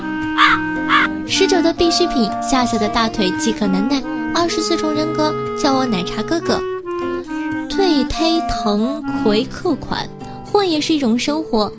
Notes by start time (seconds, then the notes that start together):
0.00 D#4
1.31 D4
1.75 A#3
3.13 D#4
3.59 C#4
3.99 D#4
4.46 G#4
6.38 F#4
6.82 F4
7.23 D#4
7.67 D4
8.10 A#3
8.77 A3
8.99 C#4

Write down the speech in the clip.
十九的必需品，夏夏的大腿饥渴难耐。二十四重人格，叫我奶茶哥哥。退胎腾葵客款，混也是一种生活。